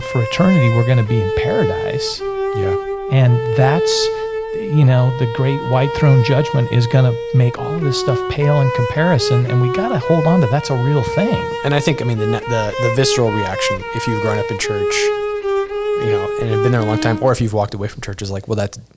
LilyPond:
\new Staff \with { instrumentName = "violin" } { \time 4/4 \tempo 4 = 111 c''2 a'2 | g'2 a'2~ | a'4 ais'2.~ | ais'2 gis'8 fis'4 b'8~ |
b'8 ais'8 gis'8 fis'4 b'4 ais'8~ | ais'2~ ais'8 gis'8 ais'8 c''8 | gis'8 ais'8 c''8 ais'4. gis'4~ | gis'8 g'8 gis'4. g'8 dis'4 | }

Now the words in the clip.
for eternity we're going to be in paradise, Yeah. and that's you know the great white throne judgment is going to make all of this stuff pale in comparison, and we got to hold on to that's a real thing. And I think, I mean, the, the the visceral reaction, if you've grown up in church, you know, and have been there a long time, or if you've walked away from church, is like, well, that's,